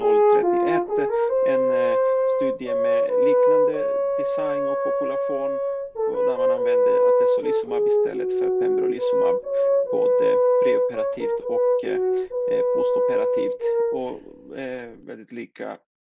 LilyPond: \new Staff \with { instrumentName = "horn" } { \time 4/4 \tempo 4 = 137 gis'4 f'4 gis'8 ais'8 c''4~ | c''2 cis''4 b'4~ | b'8 cis''2.~ cis''8~ | cis''4. a'8 b'8 c''8 b'4~ |
b'4 a'8 gis'4 fis'4.~ | fis'8 b'4 cis''4 b'4.~ | b'4 cis''8 ais'8 b'4 fis'4 | b'2. ais'4 | }